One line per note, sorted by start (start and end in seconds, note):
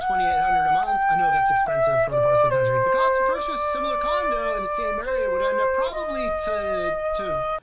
0.00 0.85 F#5
0.85 1.66 G5
1.66 2.08 E5
2.10 2.50 D5
2.50 3.34 C5
3.34 5.03 D5
5.05 5.90 C5
5.91 7.59 D#5